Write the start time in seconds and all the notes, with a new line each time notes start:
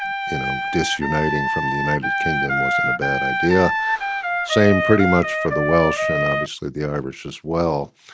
0.00 G5
1.00 A5
2.02 G5
2.48 F5
3.00 G5
3.49 A5
4.00 G5
4.23 F5
4.48 D#5
4.98 F5
5.22 D#5
5.50 D5
5.96 D#5